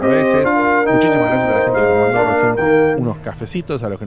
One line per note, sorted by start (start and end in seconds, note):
0.00 0.43 C4
0.00 0.43 G4
0.00 0.54 C5
0.00 0.43 D#5
0.43 0.85 D4
0.43 0.85 F4
0.43 0.86 F5
0.55 1.30 A#4
0.85 1.06 D#4
0.85 2.13 D#4
0.85 1.72 G5
1.06 1.28 D4
1.30 1.51 C4
1.30 2.16 C5
1.52 1.73 A#3
1.73 2.14 G#3
1.73 2.56 F5
2.14 2.57 A#3
2.14 2.57 D4
2.14 3.02 A#4
2.56 3.01 D#3
2.56 3.01 A#3
2.56 2.99 G5